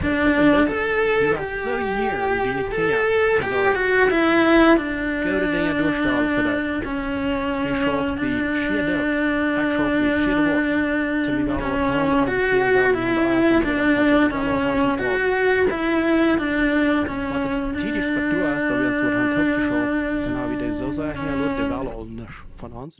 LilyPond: \new Staff \with { instrumentName = "cello" } { \time 4/4 \tempo 4 = 88 d'4 a'4 g'2 | a'4 g'8 fis'8 e'4 d'4~ | d'2 cis'2 | d'1~ |
d'4 cis'4 fis'4 e'4 | d'4 cis'4 fis'4 e'4 | d'4 cis'4 d'2~ | d'2. cis'4 | }